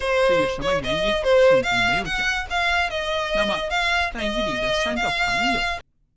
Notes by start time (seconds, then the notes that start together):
0.00 C5
0.61 C#5
0.84 D#5
1.23 C5
1.63 F5
2.05 F#5
2.49 F5
2.89 D#5
3.69 F5
4.18 D#5
4.96 F5